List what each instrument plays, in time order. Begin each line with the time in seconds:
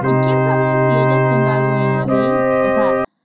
0.00 tuba C3, trombone D#4, horn G4, trumpet C5
2.05 tuba C4, trombone G4, horn C5, trumpet D#5